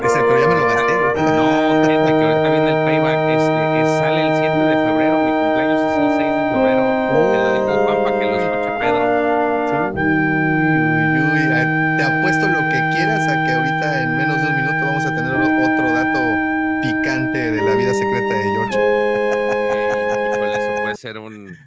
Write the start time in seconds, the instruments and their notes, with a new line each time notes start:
0.00 tuba A#3, trombone F4, horn A#4, trumpet D5
1.15 tuba D#3, trombone D#4, trumpet G5
4.52 tuba D#4
5.94 tuba D4
6.52 tuba C4, horn C5
7.09 tuba A#3
7.67 tuba G#3, trumpet F5
8.77 tuba A#3, trombone D4, horn A#4
9.92 tuba D#3, trombone D#4, trumpet G5
15.33 tuba D#4
17.56 tuba G3, trumpet A#5
18.69 tuba G#3, horn C5, trumpet G#5